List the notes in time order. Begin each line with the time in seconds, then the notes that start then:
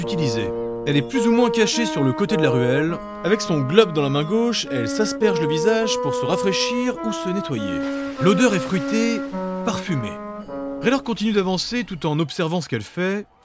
0.00 A#2
1.13 A#3
1.72 D#4
2.26 D#3
2.88 G#3
4.63 C#4
5.20 A#3
5.79 B3
6.94 E4
7.55 C#4
8.16 C4
8.70 C#4
9.31 F#3
9.86 G#3
10.46 C#3